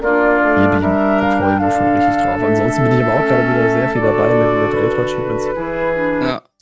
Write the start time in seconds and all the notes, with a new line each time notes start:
0.00 A#3 D4 F4 D5
0.42 A3
0.80 G3 A#4 E5
1.20 F5
1.40 G5
1.58 D3 A4 F5
2.38 A3 E5
3.16 C#4
3.95 D3 F#4 D5
4.73 B4
5.54 E3 E4 G#4
5.95 D4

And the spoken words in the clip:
gebe ihm. Da freue ich mich schon richtig drauf. Ansonsten bin ich aber auch gerade wieder sehr viel dabei mit, mit Retro-Achievements. Ja.